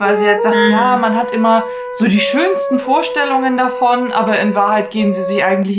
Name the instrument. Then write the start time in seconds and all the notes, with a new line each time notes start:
horn
0.02 G#4
0.37 A#4
0.69 B4
2.14 C#5
2.83 B4
4.96 C#5